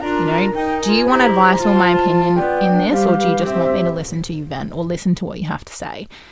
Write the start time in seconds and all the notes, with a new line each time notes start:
0.00 D4 F4 A#4 A#5
0.52 D#4 G5
0.82 F4 G#5
1.06 E4 G4 C5 A#5
1.58 F4 A5
2.35 B3 D5 G5
2.68 D4
2.88 G3 G4 C5 F5
3.17 B4
3.43 C4 C5 E5